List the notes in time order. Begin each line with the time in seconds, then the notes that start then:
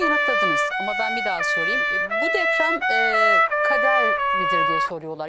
0.00 D5
0.70 F#5
1.38 D5
2.09 E5
2.81 F#5
3.12 E5
3.50 D5
4.17 C#5